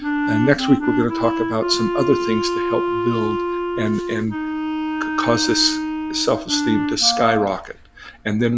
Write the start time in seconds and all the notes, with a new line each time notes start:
0.00 D4
0.55 C4
0.78 D4
1.06 E4
1.58 F4
4.28 D#4
6.45 D4
6.98 A#3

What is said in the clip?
And next week, we're going to talk about some other things to help build and, and cause this self esteem to skyrocket. And then